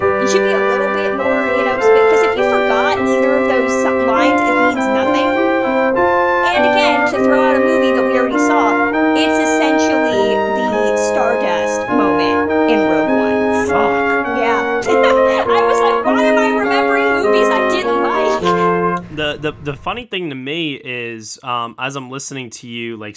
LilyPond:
<<
  \new Staff \with { instrumentName = "trumpet" } { \time 4/4 \tempo 4 = 101 d''2 e''4 f''4 | g''4 e''2 f''4 | g''2 a''4 g''8 f''8 | dis''2 f''4 g''4~ |
g''4 ais''4 gis''2~ | gis''4 g''4 gis''4 f''4 | fis''4 f''8 dis''8 cis''4 dis''4 | f''4 dis''4 cis''4 c''4 | }
  \new Staff \with { instrumentName = "horn" } { \time 4/4 b'2 c''2 | d''4 c''2~ c''8 b'8 | c''2. d''4 | c''2 ais'2~ |
ais'2 c''2 | ais'2 gis'2 | ais'4 c''4 ais'4 gis'4~ | gis'4. fis'8 f'8 g'8 a'4 | }
  \new Staff \with { instrumentName = "trombone" } { \time 4/4 g'2. a'4 | g'2. f'4 | e'8 f'8 g'8 e'8 f'4 d'4 | g'2 f'4 dis'4~ |
dis'1 | f'4 dis'2 cis'4~ | cis'4 c'4 f'4 dis'4 | cis'4 c'4 cis'8 dis'8 f'4 | }
  \new Staff \with { instrumentName = "tuba" } { \time 4/4 g2 c'8 b8 a4 | b4 c'2 d'4 | c'8 d'8 e'8 c'8 f'4 b4 | c'2 d'4 dis'4~ |
dis'4 g4 gis2 | d'4 dis'4 c'4 cis'4 | ais4 a4 ais4 c'4 | cis'4 gis4 ais4 f4 | }
>>